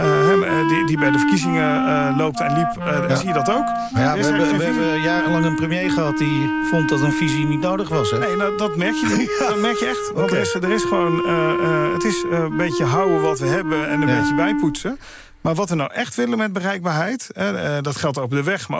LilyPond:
\new Staff \with { instrumentName = "clarinet" } { \time 4/4 \tempo 4 = 130 g'4 e'4 d'4 c'4~ | c'4 ais4 f4 ais4~ | ais8 c'8 d'4 dis'2~ | dis'8 d'8 dis'2.~ |
dis'4 gis'2 dis'4 | gis'2 ais'4 f'4~ | f'2. dis'8 f'8 | g'4 f'8 dis'8 d'2 | }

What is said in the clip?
die, die, bij de verkiezingen loopt en liep. Ja. Zie je dat ook? Maar ja, we, hebben, we hebben, jarenlang een premier gehad die vond dat een visie niet nodig was. Hè? Nee, nou, dat merk je niet. ja. Dat merk je echt. Want okay. er, is, er is gewoon. het is een beetje houden wat we hebben en een beetje bijpoetsen. Maar wat we nou echt willen met bereikbaarheid, eh, dat geldt op de weg, maar